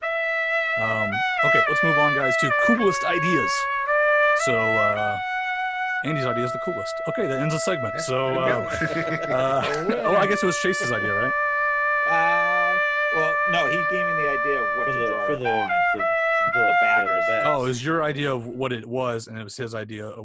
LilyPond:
\new Staff \with { instrumentName = "trumpet" } { \time 4/4 \tempo 4 = 109 e''2 fis''8 e''8 d''4 | e''8 d''8 cis''2 d''4 | e''4 fis''2 e''4~ | e''1~ |
e''2~ e''16 d''4.~ d''16~ | d''1~ | d''1 | g''8 f''8 e''4 f''4 e''4 | }